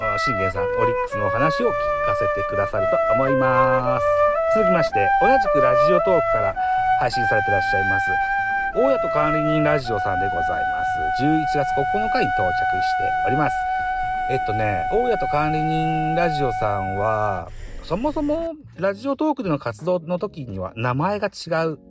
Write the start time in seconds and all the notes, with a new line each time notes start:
0.00 E5
0.54 B4
1.10 C#5
1.62 D5
2.74 E5
3.26 C5
3.84 D5
4.34 E5
4.91 G5
5.44 D5
5.98 E5
6.54 F#5
7.11 G5
8.72 E5
9.83 F#5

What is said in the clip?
信玄さん、オリックスのお話を聞かせてくださると思います。続きまして、同じくラジオトークから配信されてらっしゃいます。大家と管理人ラジオさんでございます。11月9日に到着しております。えっとね、大家と管理人ラジオさんは、そもそもラジオトークでの活動の時には名前が違